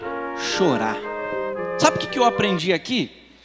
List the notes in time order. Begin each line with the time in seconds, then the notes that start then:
0.00 A#3 C#4 F4 A#4
0.50 G#3 D4
1.02 D#4 A#4 C5
1.16 C#5
1.29 G3 C5
1.55 F3 G#4 D5
2.06 G3 G4 B4
2.34 F4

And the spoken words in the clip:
chorar. Sabe o que eu aprendi aqui?